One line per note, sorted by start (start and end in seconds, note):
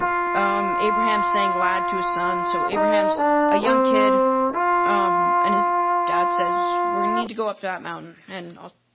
0.00 2.71 F4
2.74 3.17 D#4
3.17 3.62 D4
3.64 4.53 C4
4.53 7.26 F4